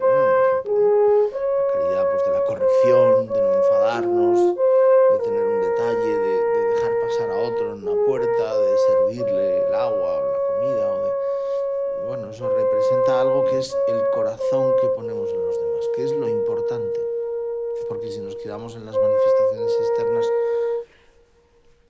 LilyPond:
\new Staff \with { instrumentName = "horn" } { \time 4/4 \tempo 4 = 92 c''4 gis'4 cis''2 | c''4 cis''4 f'4 c''4 | ais'1 | gis'8 ais'8 c''4 cis''2~ |
cis''2. c''4~ | c''4 cis''4 c''4 ais'4~ | ais'1~ | ais'4 c''4 ais'2 | }